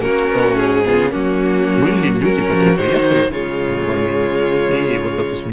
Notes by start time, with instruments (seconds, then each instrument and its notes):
0.00 cello A#3, viola C#4, violin F#4 A#4
0.29 cello B3
0.55 cello C#4, violin G#4
0.84 cello C#3, viola B3, violin F4
1.10 cello F#3, viola A#3, violin C#4 F#4
2.20 viola C#4, violin F#4 A#4
2.50 cello F3
2.76 cello D#3, viola D#4, violin C5
3.30 cello C#3, viola G#3, violin F4 C#5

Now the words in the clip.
вот а, были ли люди, которые приехали в Армению и вот, допустим,